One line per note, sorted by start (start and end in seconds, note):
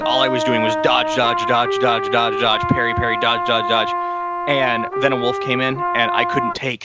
0.00 1.21 D#4
1.23 1.64 F4
1.64 2.46 G4
2.50 4.91 F4
4.91 5.73 G4
5.74 6.56 F4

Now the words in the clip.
all I was doing was dodge, dodge, dodge, dodge, dodge, dodge, parry, parry, dodge, dodge, dodge. And then a wolf came in, and I couldn't take